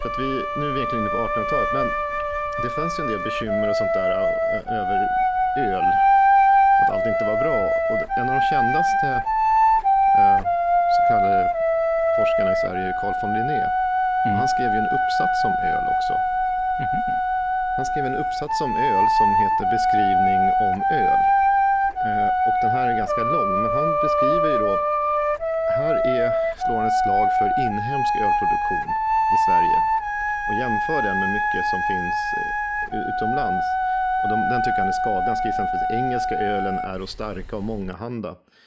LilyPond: \new Staff \with { instrumentName = "flute" } { \time 4/4 \tempo 4 = 52 d''2. e''4 | fis''4 g''4 e''4 g''4 | a''8 g''8 f''4 e''4 fis''4~ | fis''1 |
a''4 fis''4 g''4 fis''4 | d''2 e''4 fis''4 | gis''4 a''4 gis''2~ | gis''8 fis''2.~ fis''8 | }